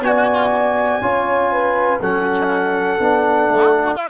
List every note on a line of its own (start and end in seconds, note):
0.00 0.98 B3
0.00 1.01 F#4
0.00 1.99 G#5
0.06 1.03 D5
1.01 1.99 C#4
1.01 2.00 F4
1.01 1.52 C#5
1.52 2.00 B4
2.00 2.99 F#3
2.00 3.00 C#4
2.00 3.97 A4
2.00 3.97 F#5
2.99 3.47 B3
2.99 3.97 D4
3.47 3.97 A3